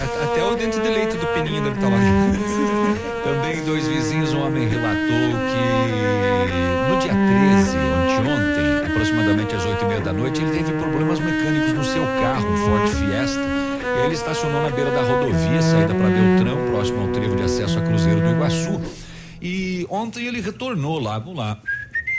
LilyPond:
\new Staff \with { instrumentName = "cello" } { \time 4/4 \tempo 4 = 102 ais4 a4 ais8 gis8 g4 | gis4 ais4 dis2 | dis'4 c'4 b4 c'4 | g4 c'4 d'4 dis'4 |
ais4 dis2 dis'4 | c'4 gis4 cis'4. b8 | ais4 b4 e4 fis4 | b,2 e2 | }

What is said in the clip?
Até o dente de leite do Peninha deve estar lá. Também dois vizinhos, um homem relatou que no dia 13, anteontem, aproximadamente às oito e meia da noite, ele teve problemas mecânicos no seu carro, um Ford Fiesta. E aí ele estacionou na beira da rodovia, saída para Beltrão, próximo ao trevo de acesso a Cruzeiro do Iguaçu. E ontem ele retornou lá, vamos lá,